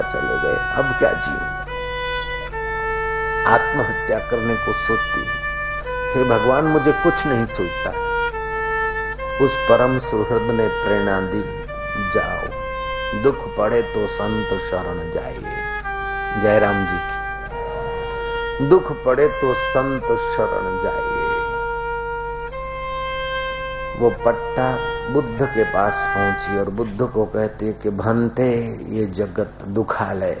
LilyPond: \new Staff \with { instrumentName = "oboe" } { \time 4/4 \tempo 4 = 72 fis'2 b'4 a'4~ | a'4 d''2 b'4 | g'4 c''8 ais'8 a'4 c''4 | ais'2 d''4 c''4 |
ais'2~ ais'8 gis'8 g'4~ | g'4 ais'2 c''4 | ais'2. c''4~ | c''4 ais'4. gis'8 g'4 | }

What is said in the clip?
चले गए। अब क्या जीव? आत्महत्या करने को सोचती है। हे भगवान, मुझे कुछ नहीं सोचता है। उस परम सुहृद ने प्रेरणा दी, जाओ, दुख पड़े तो संत शरण जाइए। जयराम जी की दुख पड़े तो संत शरण जाइए वो पट्टा बुद्ध के पास पहुँची और बुद्ध को कहती कि भनते ये जगत दुखालय